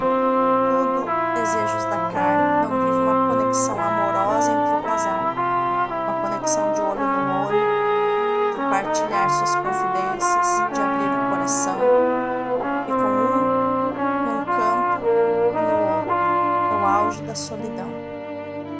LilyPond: \new Staff \with { instrumentName = "trombone" } { \time 4/4 \tempo 4 = 112 c'2 e'2 | d'4 c'2 e'4 | d'4 e'4 f'4 e'4 | dis'4 cis'4 gis'2 |
cis'8 dis'8 f'4 fis'4 f'4 | cis'2 b4. cis'8 | c'2 cis'4 f'4 | ais4 dis'4 f'2 | }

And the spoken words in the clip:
Tudo desejos da carne, não vive uma conexão amorosa entre o casal, uma conexão de olho no olho, de partilhar suas confidências, de abrir o coração, ficam um num canto e no outro. É o auge da solidão.